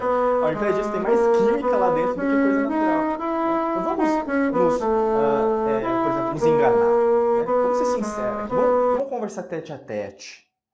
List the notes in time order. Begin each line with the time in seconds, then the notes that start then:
0.00 B3
0.54 G#3
1.05 A#3
1.61 B3
2.16 C#4
2.68 D#4
3.19 E4
3.97 D#4
4.26 C#4
4.51 B3
4.79 A3
5.81 E4
6.40 A#3
7.45 B3
8.00 G#3
8.48 B3